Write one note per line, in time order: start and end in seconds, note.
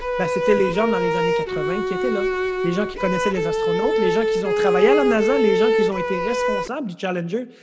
0.00 0.73 B4
0.73 1.46 A#4
1.46 2.94 F#4
2.97 3.34 B4
3.35 4.44 A4
4.44 5.17 G#4
5.17 5.92 A4
5.92 6.66 B4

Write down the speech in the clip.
ben, c'était les gens dans les années 80 qui étaient là. Les gens qui connaissaient les astronautes, les gens qui ont travaillé à la NASA, les gens qui ont été responsables du Challenger.